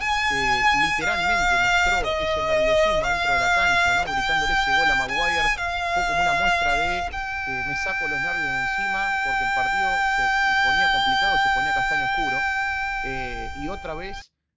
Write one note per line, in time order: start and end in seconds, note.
0.00 1.01 G#5
1.01 2.02 F5
2.03 3.03 D#5
3.03 4.04 F5
4.06 5.08 G5
5.08 5.57 G#5
5.57 7.10 F5
7.12 14.22 G5